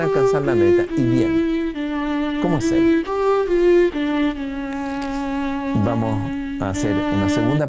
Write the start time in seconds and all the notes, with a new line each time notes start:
0.00 G4
0.44 F4
0.89 E4
1.74 D4
2.59 E4
3.06 G4
3.47 F4
3.93 D4
4.35 C#4
6.74 D4